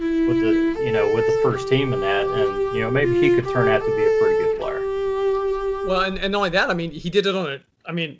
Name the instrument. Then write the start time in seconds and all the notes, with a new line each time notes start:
viola
0.00 E4
0.75 A4
1.54 G4
3.02 F4
3.44 G4
3.80 A4
4.61 G4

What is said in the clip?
with the you know with the first team and that, and you know maybe he could turn out to be a pretty good player. Well, and, and not only that, I mean, he did it on a I mean,